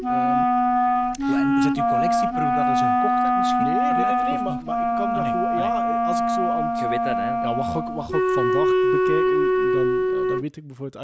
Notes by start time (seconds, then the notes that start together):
0.00 B3
1.17 C#4
1.75 A#3
2.30 B3
4.65 A#3
8.09 F#4